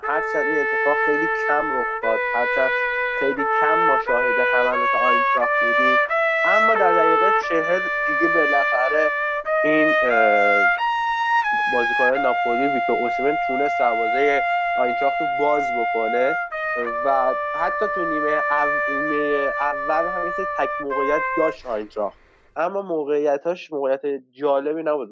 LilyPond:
\new Staff \with { instrumentName = "trumpet" } { \time 4/4 \tempo 4 = 89 a'2. b'4~ | b'4 a'4 b'4 cis''4 | d''4 e''4 a'4 d''4~ | d''2 dis''4 f''4 |
ais''4 gis''4 f''2~ | f''1~ | f''8 dis''8 d''2.~ | d''2. c''4 | }